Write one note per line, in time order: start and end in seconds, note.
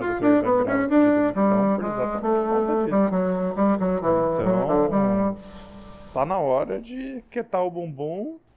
0.00 0.21 F4
0.21 0.43 D4
0.43 0.66 B3
0.66 0.88 C#4
0.89 1.33 D4
1.35 1.79 G3
1.81 2.21 G#3
2.21 2.88 A3
2.90 3.11 G3
3.11 3.55 F#3
3.55 3.78 G3
3.79 4.01 F#3
4.01 4.43 E3
4.43 4.66 F#3
4.66 4.89 D3
4.90 5.34 G3